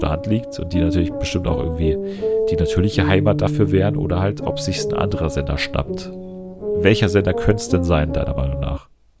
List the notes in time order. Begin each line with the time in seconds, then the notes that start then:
0.00 C#4
0.73 D4
1.10 C#4
1.47 B3
1.80 G3
2.20 A3
2.92 D3
4.40 C#4
4.76 G#3
5.11 C#4
5.87 F#3
6.60 G#3
7.31 A#3
7.69 C4
8.08 C#4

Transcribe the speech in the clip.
der Hand liegt und die natürlich bestimmt auch irgendwie die natürliche Heimat dafür wären oder halt, ob sich ein anderer Sender schnappt. Welcher Sender könnte es denn sein, deiner Meinung nach?